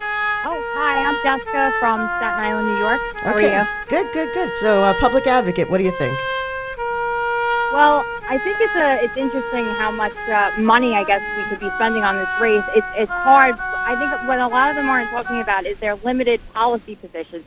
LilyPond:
\new Staff \with { instrumentName = "oboe" } { \time 4/4 \tempo 4 = 124 gis'4 ais'2 a'4 | f'4 ais'4. gis'4. | ais'1 | c''2 ais'2~ |
ais'4 gis'2 ais'4~ | ais'4 gis'4 dis'4 gis'4 | fis'2. f'4 | fis'2 gis'4. fis'8 | }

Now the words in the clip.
Oh, hi. I'm Jessica from Staten Island, New York. How okay. are you? Good, good, good. So, uh, public advocate, what do you think? Well, I think it's a it's interesting how much uh, money I guess we could be spending on this race. It's it's hard. I think what a lot of them aren't talking about is their limited policy positions.